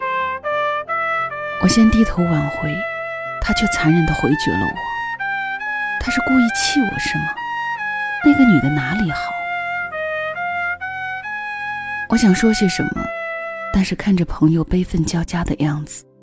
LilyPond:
\new Staff \with { instrumentName = "trumpet" } { \time 4/4 \tempo 4 = 139 c''4 d''4 e''4 d''4~ | d''4 e''2. | f''4 g''4 a''4 ais''4 | g''4 gis''4 f''4 g''4 |
gis''4 ais''4 gis''4 f''4 | fis''4 f''2 dis''4 | f''4 fis''4 gis''2 | fis''2 e''2 | }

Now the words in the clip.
我先低头挽回，他却残忍的回绝了我。他是故意气我是吗？那个女的哪里好？我想说些什么，但是看着朋友悲愤交加的样子，